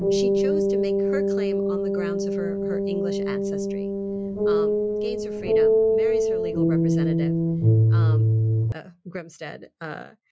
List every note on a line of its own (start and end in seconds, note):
0.00 4.35 G3
4.35 5.44 G#3
5.46 6.53 A3
6.53 7.61 E3
7.61 8.70 A2